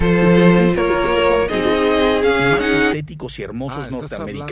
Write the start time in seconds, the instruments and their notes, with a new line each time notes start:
0.00 cello F3, viola F4, violin A4 C5
0.75 cello A#3, violin A#4 C#5
1.48 cello C4, viola D#4, violin G#4 D#5
2.23 viola C#4, cello C#4, violin F5
2.59 viola D#4, violin F#5